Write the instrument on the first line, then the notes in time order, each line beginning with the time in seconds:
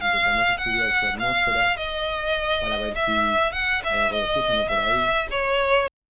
violin
0.00 F5
0.57 F#5
1.19 F5
1.76 D#5
2.95 E5
3.52 F#5
3.83 E5
4.11 D#5
4.68 E5
5.30 C#5